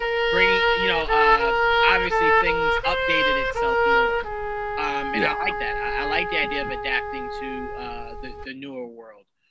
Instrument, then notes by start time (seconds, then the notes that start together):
oboe
0.00 A#4
1.07 A4
1.39 A#4
2.10 A4
2.44 A#4
2.83 C5
3.54 A#4
4.24 G#4